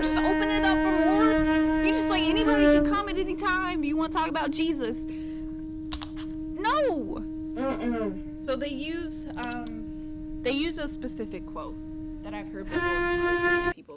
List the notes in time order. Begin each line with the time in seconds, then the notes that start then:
0.00 D#4
2.45 D4
2.94 D#4
12.75 F4